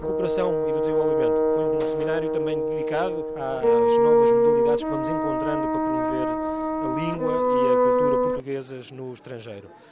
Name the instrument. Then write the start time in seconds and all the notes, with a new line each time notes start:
bassoon
0.00 D#3
3.61 A#3
4.79 D#4
7.17 B3